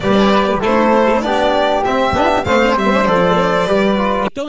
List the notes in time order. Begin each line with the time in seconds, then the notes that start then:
0.00 G3 G4 B4 D5
0.59 A3 E4 A4 C5
1.22 B3 D4 G4 D5
1.85 C4 E5
2.13 B3 D4
2.44 A3 C4 C5 F5
2.75 G3 E5
3.05 F3 A4 D5
3.65 G3 G4 B4
3.97 F4